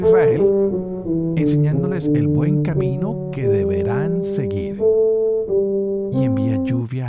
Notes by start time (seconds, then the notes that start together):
0.01 A3
0.37 G3
0.71 F#3
1.05 E3
1.37 D3
1.72 C#3
2.01 D3
2.75 F#3
3.41 G3
4.79 A3
5.48 G3
6.13 C4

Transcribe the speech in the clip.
Israel, enseñándoles el buen camino que deberán seguir. Y envía lluvia